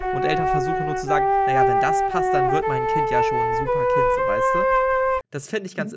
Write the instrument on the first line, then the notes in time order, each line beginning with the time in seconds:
flute
0.00 F#4
1.06 G4
2.09 F#4
2.48 G4
2.61 A4
3.65 B4
4.16 C5